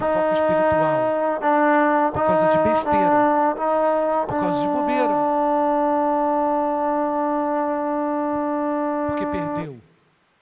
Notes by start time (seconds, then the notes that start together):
0.00 D#4
1.41 D4
2.15 D#4
2.84 D4
3.56 D#4
4.30 D4